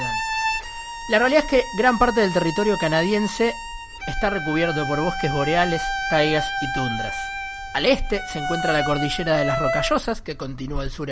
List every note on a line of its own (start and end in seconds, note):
0.00 0.61 A5
0.62 3.99 A#5
4.00 8.13 G5
8.14 9.33 F#5
9.33 9.94 E5